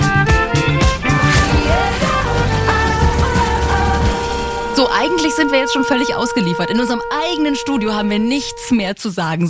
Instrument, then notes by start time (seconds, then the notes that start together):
oboe
0.00 G4
0.25 A4
0.47 A#4
0.73 C5
1.01 D5
1.48 A#4
1.99 C5
2.24 A#4
2.47 A4
2.96 A#4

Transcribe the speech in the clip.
So, eigentlich sind wir jetzt schon völlig ausgeliefert. In unserem eigenen Studio haben wir nichts mehr zu sagen.